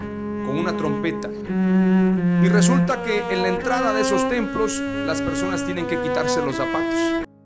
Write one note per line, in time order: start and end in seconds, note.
0.00 1.45 G#3
1.48 2.17 F#3
2.17 2.88 F3
2.88 3.60 A#3
3.61 4.34 C4
4.34 5.77 C#4
5.77 6.49 B3
6.50 7.23 E4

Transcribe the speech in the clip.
con una trompeta. Y resulta que en la entrada de esos templos las personas tienen que quitarse los zapatos,